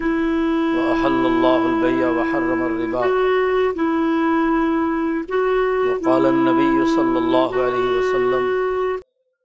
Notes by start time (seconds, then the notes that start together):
0.00 E4
2.99 F#4
3.75 E4
5.28 F#4
6.00 E4
7.49 F#4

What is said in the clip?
و احل اللہ البیہ و حرم الربا. وقال النبی صلی اللہ علیہ وسلم،